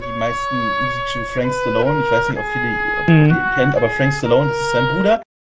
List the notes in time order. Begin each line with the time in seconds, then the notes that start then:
0.00 C#5
1.42 B4
1.85 A#4
2.35 G#4
3.28 F#4
3.75 G#4
4.24 A#4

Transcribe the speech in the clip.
die meisten Musikstücke, Frank Stallone. Ich weiß nicht, ob viele ob Mhm. ihr kennt, aber Frank Stallone, das ist sein Bruder.